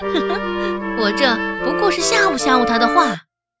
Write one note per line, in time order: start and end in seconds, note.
0.00 1.57 G3
0.00 0.40 G4
0.00 0.80 A#4
0.00 0.78 D5
0.41 0.80 F4
0.78 1.58 E4
0.78 1.96 A4
0.78 1.57 C#5
1.57 1.96 F3
1.57 1.96 F4
1.57 1.98 D5
1.96 2.36 E3
1.96 2.36 G4
1.96 2.36 C#5
1.96 2.38 E5
2.37 2.76 D3
2.37 3.15 A4
2.37 3.15 D5
2.37 3.15 F5
2.76 3.15 D4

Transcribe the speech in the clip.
：“我这不过是吓唬吓唬他的话，